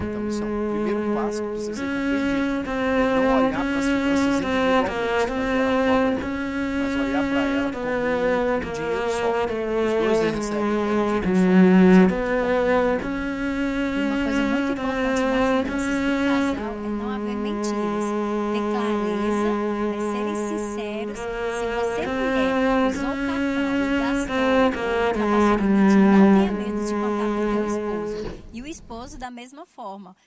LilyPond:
\new Staff \with { instrumentName = "cello" } { \time 4/4 \tempo 4 = 68 gis2 cis'4 c'4 | cis'4 c'8 ais8 c'4 cis'4~ | cis'8. b4 ais4 a4 gis16~ | gis8. fis4 b4 cis'4~ cis'16~ |
cis'8. c'4 cis'4 gis4~ gis16~ | gis1 | ais4 c'4 cis'4. c'8 | ais8 gis8 g4 gis2 | }